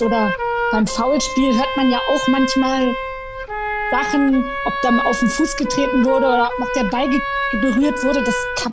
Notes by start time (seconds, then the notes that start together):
0.00 C5
0.38 A#4
0.86 C5
3.47 G#4
4.32 C#5
5.63 B4
6.06 A#4
6.49 B4
6.94 C#5
7.81 B4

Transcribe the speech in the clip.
Oder beim Foulspiel hört man ja auch manchmal Sachen, ob da auf den Fuß getreten wurde oder ob noch der Ball berührt wurde, das kann